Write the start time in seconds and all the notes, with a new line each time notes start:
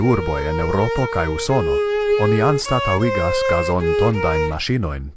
0.00 A#4
1.47 G#4
2.64 C#5
2.99 C5
3.80 G#4
4.13 A#4